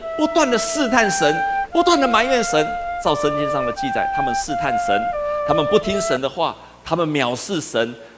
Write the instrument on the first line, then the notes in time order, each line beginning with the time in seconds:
flute
0.00 E5
0.97 G5
1.71 F5
3.04 D5
3.75 G5
4.47 F5
5.12 D5
5.82 E5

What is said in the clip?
不断的试探神，不断的埋怨神。照圣经上的记载，他们试探神，他们不听神的话，他们藐视神，